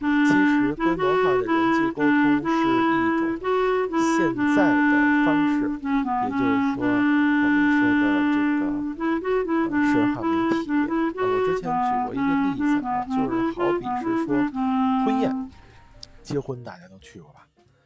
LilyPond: \new Staff \with { instrumentName = "clarinet" } { \time 4/4 \tempo 4 = 124 d'4. e'8 fis'4 e'4 | d'4 e'2 fis'4 | e'4 d'2. | cis'8 b8 cis'4 d'2~ |
d'2~ d'8 e'8 fis'8 e'8 | d'4 e'4 d'8 e'8 fis'4 | b4 cis'4 d'8 b8 c'8 e'8 | f'8 b8 e'8 d'8 c'2 | }